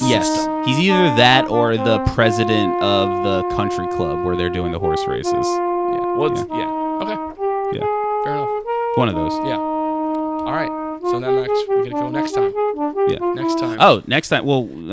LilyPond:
\new Staff \with { instrumentName = "saxophone" } { \time 4/4 \tempo 4 = 139 dis'2 d'4 dis'8 d'8 | c'4 f'2.~ | f'2. g'4 | f'2. dis'4~ |
dis'4 g'4 gis'2 | ais'4 dis'2.~ | dis'4. f'8 g'8 gis'8 g'8 d'8 | dis'8 g'8 gis'8 d'8 g'8 f'8 e'4 | }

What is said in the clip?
yes, system." he's either that or the president of the country club where they're doing the horse races. Yeah. Well, it's, yeah. Okay. Yeah, Fair enough. one of those. Yeah. All right. So then next we gotta go next time. Yeah. Next time. Oh, next time. Well,